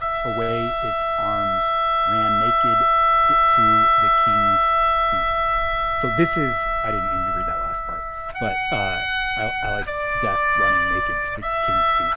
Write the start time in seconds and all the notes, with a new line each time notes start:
0.00 E5
8.34 F#5
9.86 D5
11.41 E5